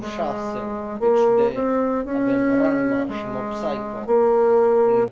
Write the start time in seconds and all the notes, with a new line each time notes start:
0.00 G#3
0.99 A#3
1.54 C4
2.05 C#4
3.08 G#3
4.06 A#3